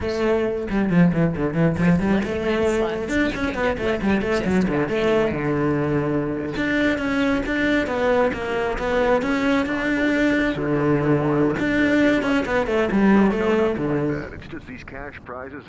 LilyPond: \new Staff \with { instrumentName = "cello" } { \time 4/4 \tempo 4 = 135 a4. g8 f8 e8 d8 e8 | f8 g8 a2 d'8 cis'8 | b8 a8 g8 a8 fis8 d8 a4 | d2~ d8. d'4 cis'16~ |
cis'8. d'4 b4 ais4 b16~ | b8. cis'4 d'2 d16~ | d2 d'4. cis'8 | b8 a8 g4 a4 d4 | }